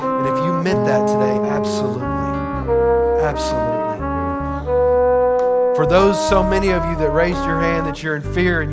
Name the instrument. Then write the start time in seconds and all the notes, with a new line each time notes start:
trombone
0.00 C4
0.65 G#3
1.98 C#4
2.64 A#3
3.32 D#4
3.98 C#4
4.63 B3
5.99 D#4
6.65 E4
6.96 D#4
7.31 C#4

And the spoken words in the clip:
And if you meant that today, absolutely. Absolutely. For those so many of you that raised your hand that you're in fear and